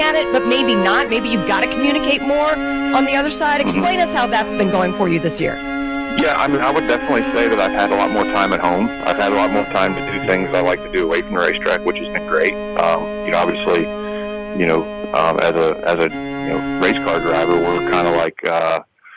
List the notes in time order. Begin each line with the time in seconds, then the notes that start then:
0.00 A#3 F4 A#4 C#5
1.09 C4 D#4 D#5
1.62 G#4
2.17 C#4 F5
3.22 G#3 C4 D#5
5.39 C#4 F5
6.46 C4 D#4 G#5
7.00 C#4
7.52 D#4
8.04 F#5
8.59 C#4 F5
9.67 C#3
10.73 G#3 C4 D#5
16.09 C#3 C#4 F5
17.18 F4